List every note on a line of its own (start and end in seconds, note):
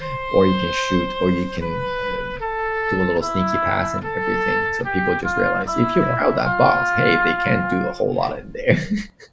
0.00 1.60 C5
1.60 2.40 B4
2.40 3.20 A4
3.20 4.01 E4
4.03 4.84 A4
4.84 5.23 G4
5.23 5.64 F4
5.66 6.43 E4
6.43 8.05 F4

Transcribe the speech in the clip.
or you can shoot, or you can. Uh, do a little sneaky pass and everything, so people just realize if you Yeah. crowd that box, hey, they can't do a whole lot in there.